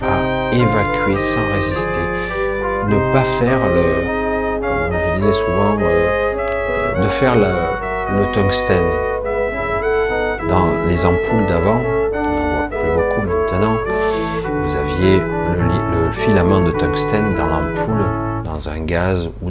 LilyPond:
<<
  \new Staff \with { instrumentName = "trumpet" } { \time 4/4 \tempo 4 = 104 g''4 f''4 dis''4 d''4~ | d''4 c''4 dis''2 | f''8 dis''8 cis''4 dis''4 e''4 | fis''4. e''8 dis''2 |
e''4 fis''4 e''2~ | e''4 fis''4 e''8 d''8 cis''4 | d''8 cis''8 b'2 a'4 | d''8 cis''8 b'2 a'4 | }
  \new Staff \with { instrumentName = "horn" } { \time 4/4 c''4. b'8 c''2 | b'4 g'4 c''4 gis'4~ | gis'4 cis''4 c''4 cis''4~ | cis''4 b'8 ais'8 b'2~ |
b'8 gis'8 a'4 gis'4 a'4~ | a'2 b'4 a'4~ | a'2 gis'4 e'4 | a'2~ a'8 gis'8 e'4 | }
  \new Staff \with { instrumentName = "trombone" } { \time 4/4 dis'4 f'4 g'4 gis'4 | g'8 f'8 dis'4 g'4 dis'4 | cis'8 dis'8 e'4 gis'2 | cis'4 fis'2. |
b8 e'4 dis'8 e'4 cis'8 d'8 | e'8 cis'8 d'4 b4 e'4 | a4 fis'4 e'8 d'8 cis'4 | a4 fis'4 e'8. d'16 cis'4 | }
  \new Staff \with { instrumentName = "tuba" } { \time 4/4 c4 d4 dis4 f4 | g4 c4 c'2 | cis'4 a4 gis4 cis'8 b8 | ais8 gis8 fis4 b4 a4 |
gis8 cis'8 a8 b8 e4 a8 b8 | cis'8 a8 d'4 gis4 a4 | fis8 e8 d4 e4 a,4 | fis8 e8 d4 e4 a,4 | }
>>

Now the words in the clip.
à évacuer sans résister ne pas faire le comme je disais souvent, euh, euh, de faire le tungstène. Dans les ampoules d'avant, on n'en voit plus beaucoup maintenant, vous aviez le, filament de tungstène dans l'ampoule, dans un gaz ou